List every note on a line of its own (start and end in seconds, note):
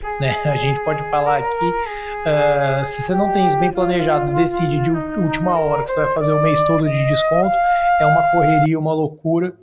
0.03 1.25 G#4
1.25 1.85 A#4
1.85 3.09 G#4
3.10 3.71 G4
3.73 4.93 F4
4.93 5.54 D#4
5.54 5.85 A#4
5.87 6.18 C5
6.19 6.81 D5
6.83 7.42 D#5
7.42 8.66 F5